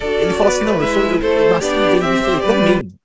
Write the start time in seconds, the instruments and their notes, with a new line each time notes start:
0.00 cello D4, viola F#4, violin A4 D5
0.22 cello C#4
0.40 cello B3, violin B4
0.63 cello A3
0.78 cello G#3, viola E4, violin E5
1.21 cello A3, violin A4 C5
1.59 cello B3, viola D4, violin G4 D5
2.00 viola C4, cello C4, violin E5
2.22 viola G4, violin C5
2.39 cello G3, violin B4 D5
2.61 viola F4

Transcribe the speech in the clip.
ele falou assim: não, eu sou, eu, eu nasci vendo isso, eu falei, eu também.